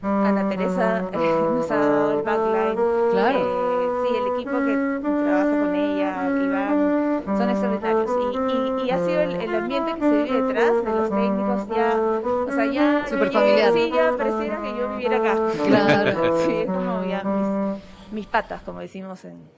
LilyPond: \new Staff \with { instrumentName = "bassoon" } { \time 4/4 \tempo 4 = 108 g4 fis4 e4 d4 | a4 ais4 b2 | cis'4 d'2 cis'4 | d'4 g4 a8 b8 c'4 |
f4 f'8 e'8 d'8 c'8 ais8 a8 | g4 a4 b8 cis'8 d'8 cis'8 | b8 ais8 b8 a8 gis4 a4 | d4 e4 fis4 g4 | }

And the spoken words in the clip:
Ana Teresa eh, nos ha dado el backline. Claro. Eh, sí, el equipo que trabaja con ella, Iván, son extraordinarios. Y, y, y ha sido el, el ambiente que se vive detrás de los técnicos, ya, o sea, ya... yo Súper llegué- familiar. Sí, ya pareciera que yo viviera acá. Claro. Sí, es como ya mis, mis patas, como decimos en...